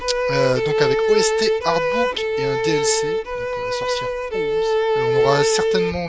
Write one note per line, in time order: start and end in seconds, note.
0.00 0.54 B4
0.54 1.60 A4
1.60 2.14 B4
2.16 3.24 A4
3.24 4.30 B4
4.30 5.92 A4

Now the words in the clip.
Euh, donc avec OST Artbook et un DLC, donc la sorcière Euh, on aura certainement